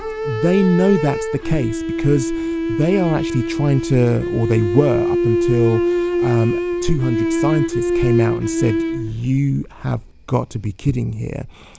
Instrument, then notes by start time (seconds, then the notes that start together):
viola
0.00 A4
1.42 E4
4.20 F4
7.00 E4
7.70 F4
8.40 E4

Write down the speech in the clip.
they know that's the case because they are actually trying to, or they were up until um, 200 scientists came out and said, You have got to be kidding here.